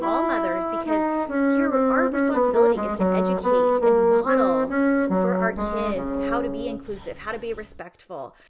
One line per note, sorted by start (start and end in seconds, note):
0.00 0.85 E4
0.85 1.28 D#4
1.28 1.69 C#4
1.69 2.11 C4
2.11 2.33 C#4
2.33 2.53 B3
2.53 2.74 A#3
2.75 2.97 G#3
2.98 3.41 F#3
3.42 3.80 B3
3.80 4.23 A#3
4.25 4.68 C4
4.68 5.09 C#4
5.09 5.51 F#3
5.56 5.94 G#3
5.94 6.79 C#3